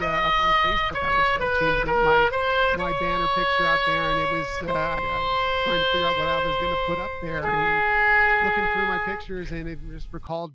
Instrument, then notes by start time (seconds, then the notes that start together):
oboe
0.00 D#5
0.94 C#5
1.39 B4
1.87 A#4
2.31 C5
2.78 C#5
4.67 C5
7.42 G#4